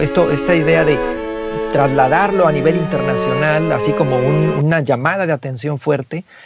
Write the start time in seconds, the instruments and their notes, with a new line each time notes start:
0.00 cello C#4, viola E4, violin G#4 C#5
0.59 cello B3
1.14 cello A3, violin A4
2.29 cello F#3, viola F#4, violin D#5
2.88 viola A4, violin C#5
3.45 cello G#3, viola G#4, violin C5
4.02 viola F#4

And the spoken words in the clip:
esto? Esta idea de trasladarlo a nivel internacional, así como un, una llamada de atención fuerte,